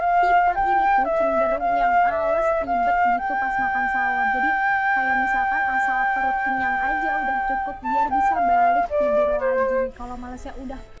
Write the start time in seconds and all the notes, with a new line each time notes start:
0.00 F5
0.54 G5
1.05 E5
1.59 F5
2.11 E5
2.66 F5
3.18 G5
7.82 A5
8.09 G5
8.34 F5
8.89 D5
9.39 C5